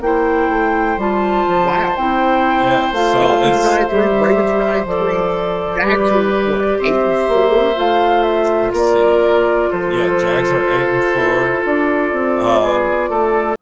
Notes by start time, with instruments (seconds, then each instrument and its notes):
0.00 bassoon A#3, clarinet E4, oboe C5, flute G5
0.48 bassoon A3
0.97 bassoon G3, clarinet F4, flute A5
1.47 bassoon F3
1.96 bassoon C4, clarinet E4, flute G5
2.92 bassoon A3, clarinet F4, flute F5
3.88 bassoon G3, clarinet G4, flute E5
4.85 bassoon F3, clarinet A4, flute D5
5.80 bassoon G3, clarinet G4, oboe B4
6.78 bassoon C4, oboe C5, flute E5
7.27 bassoon A#3
7.74 bassoon A3, clarinet F4, flute F5
8.22 flute E5
8.72 bassoon A#3, oboe A#4, flute D5
9.70 bassoon F3, oboe A4, flute C5
10.64 bassoon F4
11.14 bassoon E4
11.65 bassoon D4, flute D5
12.12 bassoon C4
12.61 bassoon B3, oboe G#4
13.09 bassoon A3, oboe A4